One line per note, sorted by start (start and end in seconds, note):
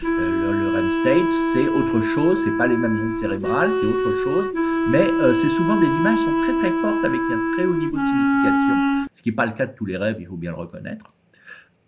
0.02 3.41 E4
3.41 4.53 F#4
4.53 7.92 E4
7.93 9.06 C#4